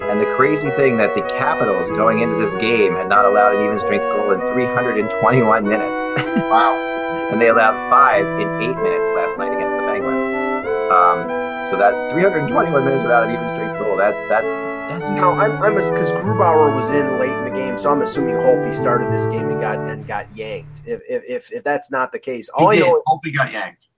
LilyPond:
<<
  \new Staff \with { instrumentName = "trumpet" } { \time 4/4 \tempo 4 = 96 e''2 dis''4 cis''4~ | cis''4 dis''4 cis''4 dis''4 | e''4 fis''4 g''2 | d''2 c''4 d''4 |
e''4 fis''4 g''4 fis''4 | g''2 e''2 | fis''4 e''8 d''8 cis''4 d''4 | b'8 a'8 g'2 fis'4 | }
  \new Staff \with { instrumentName = "horn" } { \time 4/4 b'4 cis''4. b'4. | ais'4 b'4 cis''4 b'4 | ais'4 b'2.~ | b'2 a'4 g'4~ |
g'4 c''4 b'2~ | b'2. a'4~ | a'4 gis'4 e'4 d'4~ | d'4 e'2 d'4 | }
  \new Staff \with { instrumentName = "trombone" } { \time 4/4 gis'4 fis'2 gis'4 | fis'1 | e'4 fis'4 e'2 | fis'4 e'2 d'4 |
c'8 d'8 e'2 dis'4 | e'2. cis'4 | d'8 cis'8 b4 a2 | g8 a8 b4 a2 | }
  \new Staff \with { instrumentName = "tuba" } { \time 4/4 gis4 ais4 b4 e4 | fis4 b4 ais4 b4 | cis'4 dis'4 e'2 | b4 e4 a4 b4 |
c'4 a4 b2 | e2 gis4 a4 | d4 e4 a,4 fis4 | g8 fis8 e8 d8 c8 a,8 d4 | }
>>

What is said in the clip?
And the crazy thing that the Capitals going into this game had not allowed an even strength goal in 321 minutes. Wow. and they allowed five in eight minutes last night against the Penguins. Um, so that 321 minutes without an even strength goal. That's that's that's. No, I'm I'm because Grubauer was in late in the game, so I'm assuming Holtby started this game and got and got yanked. If if if, if that's not the case, all he I know Holtby got yanked.